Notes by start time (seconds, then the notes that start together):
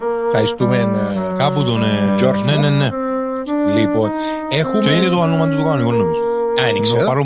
0.00 A#3
0.58 G3
1.14 F#3
1.73 G3
2.89 C4
3.46 D4
4.01 D#4
4.62 C4
5.18 C#4
5.89 A#3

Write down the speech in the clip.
Ευχαριστούμε. ε, Κάπου τον... ε, George Ναι, μου. ναι, ναι. Λοιπόν, Και έχουμε... είναι το όνομα του το κανονικό νομίζω. Α, δεν Ενώ ξέρω. παρόλο